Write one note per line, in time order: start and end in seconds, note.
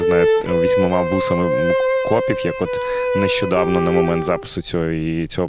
0.00 0.44 A4
0.45 0.89 B4
0.90 2.64 C5
2.64 3.52 B4
3.53 4.41 G4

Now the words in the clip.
знаю, вісьмома бусами. Копів, як от нещодавно на момент запису цього і цього